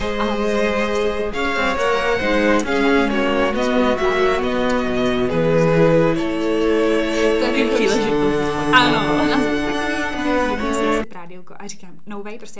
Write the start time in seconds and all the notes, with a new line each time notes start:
0.00 G#3 G#4 C5 D#5
1.32 C#4 C#5 F5
1.56 C4
1.75 A#3 A#4 F#5
2.18 G#3 D#4 C5
2.63 C#4 G#4 F5
3.09 A#3 F#4 C#5
3.53 B3 D#5
3.97 F#3 A#3 E5
4.39 B3 D#5
4.87 B2
5.27 E3 G#4 B4
5.76 E4
6.15 A3 A4 C#5
7.92 D3 D4 F#5
9.71 D4
10.13 B3 B4
10.58 A3 C#4 C#5
10.80 D4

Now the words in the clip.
A hlavně jsem neměla prostě jako, jak to říct, jako mm, žádný normální spodní prádlo, nebo jak to mám říct. A měla jsem tam jenom prostě to je nejhorší. příležitosti spodní Ano, já jsem takový jakoby hodně sexy prádílko a říkám, no way, prostě